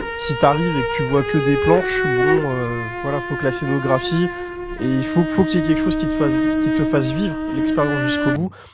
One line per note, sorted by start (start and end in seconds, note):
0.00 1.17 A#4
1.17 1.77 G#4
1.77 2.37 F#4
2.37 4.77 F4
4.78 7.77 D#4
7.77 8.36 D4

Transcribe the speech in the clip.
Si tu arrives et que tu vois que des planches, bon, euh, voilà, faut que la scénographie et il faut, faut qu'il y ait quelque chose qui te, fasse, qui te fasse vivre l'expérience jusqu'au bout.